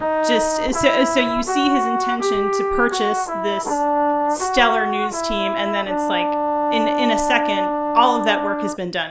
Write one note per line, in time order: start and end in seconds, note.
0.00 0.72 D#4
0.74 1.46 E4
1.46 2.20 F#4
2.20 2.91 G4
2.91 3.27 F#4
3.27 3.64 E4
3.68 4.39 D4
4.39 5.12 F#4
5.12 5.85 E4
5.86 8.77 D4